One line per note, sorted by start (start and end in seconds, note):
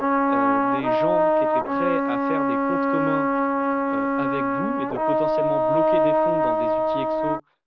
0.00 0.82 C#4
0.82 1.64 D#4
1.66 4.94 C#4
4.95 7.40 D#4